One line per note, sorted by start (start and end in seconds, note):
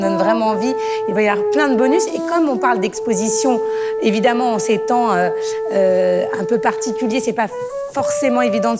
0.00 0.41 E4
0.41 1.24 A4
1.25 1.67 G#4
1.67 2.08 A4
2.08 2.49 E4
2.49 2.91 F#4
2.93 7.49 A4
7.49 7.69 B4
7.69 7.90 C#5
7.95 8.76 D5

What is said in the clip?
donne vraiment envie. Il va y avoir plein de bonus. Et comme on parle d'exposition, évidemment, en ces temps euh, euh, un peu particuliers, c'est pas forcément évident de